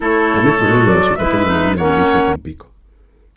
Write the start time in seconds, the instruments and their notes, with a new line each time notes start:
0.00 bassoon A3, clarinet E4, oboe A4, flute C#5
0.58 bassoon G#3, clarinet F#4
0.86 bassoon F#3, flute D5
1.15 bassoon G#3, clarinet E4, oboe B4, flute E5
1.45 clarinet D#4
1.76 bassoon A#3, clarinet C#4, oboe C#5, flute F#5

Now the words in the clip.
a metro y medio de su pequeño navío amarillo y con pico.